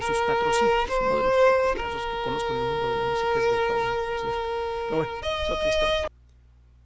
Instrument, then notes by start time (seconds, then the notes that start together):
violin
0.00 A#4
0.88 C5
1.77 A#4
5.22 D#5